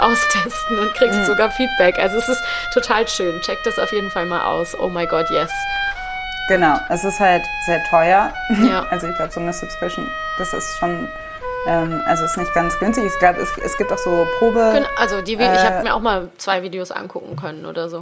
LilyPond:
\new Staff \with { instrumentName = "oboe" } { \time 4/4 \tempo 4 = 126 d''4 dis''4 f''4 g''4 | f''2 dis''2~ | dis''2~ dis''8 e''4 g''8~ | g''8 fis''2 gis''4.~ |
gis''4. fis''8 e''8 dis''8 e''8 dis''8~ | dis''1 | b'4 e''4 d''4 cis''4 | d''8 cis''8 b'2 cis''4 | }